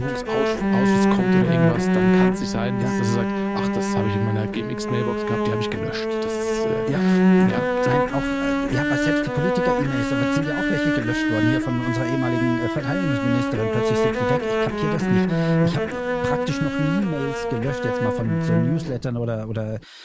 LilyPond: \new Staff \with { instrumentName = "cello" } { \time 4/4 \tempo 4 = 102 b8 a8 g4 fis8 e8 fis4 | g2.~ g8. gis16~ | gis4.~ gis16 a2 fis16~ | fis8. b4 cis'4 d'4 b16~ |
b8. cis'4 d'4 dis'4 e'16~ | e'4.~ e'16 cis'4~ cis'16 a4 | b8 a8 gis8 fis8 e8. a16 b4 | cis'4 ais4 b4 e4 | }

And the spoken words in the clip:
Untersuchungsausschuss kommt oder irgendwas, dann kann es nicht sein, dass, ja. dass er sagt, ach, das habe ich in meiner GMX-Mailbox gehabt, die habe ich gelöscht. Das ist äh, ja ja. Nein, auch, äh, ja, aber selbst die Politiker-E-Mails, aber sind ja auch welche gelöscht worden hier von unserer ehemaligen äh, Verteidigungsministerin. Plötzlich sind die weg. Ich kapiere das nicht. Ich habe praktisch noch nie Mails gelöscht, jetzt mal von so Newslettern oder, oder